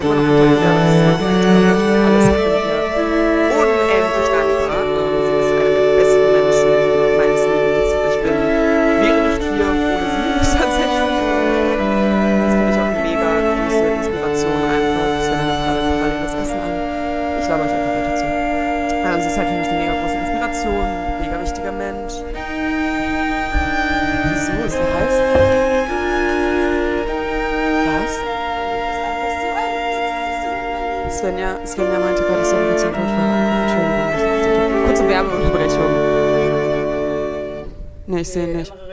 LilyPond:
<<
  \new Staff \with { instrumentName = "violin" } { \time 4/4 \tempo 4 = 51 fis''2 e''2 | d''2. e''4 | fis''2 e''2 | fis''2 f''2~ |
f''2. g''4~ | g''4 gis''2 g''4 | f''2. d''4 | e''2 d''2 | }
  \new Staff \with { instrumentName = "violin" } { \time 4/4 a'4 d''2 cis''4 | a'1~ | a'4 b'2 a'4~ | a'2 ais'2~ |
ais'1~ | ais'4 c''4 ais'2~ | ais'2. f'4 | ais'4 a'8 g'8 fis'2 | }
  \new Staff \with { instrumentName = "viola" } { \time 4/4 d'4 a'4. e'8 a'8 g'8 | fis'2. e'4 | d'2. cis'4 | d'1~ |
d'2. dis'4~ | dis'2 f'4 dis'4 | d'1~ | d'4 cis'4 a2 | }
  \new Staff \with { instrumentName = "cello" } { \time 4/4 d8 e8 fis8 g8 a2 | d2. cis'4 | d'8 cis'8 b8 a8 g4 a4 | d2 ais2~ |
ais2. dis'4 | d'4 c'4 d'4 dis'4 | ais2.~ ais8 a8 | g4 a4 d2 | }
>>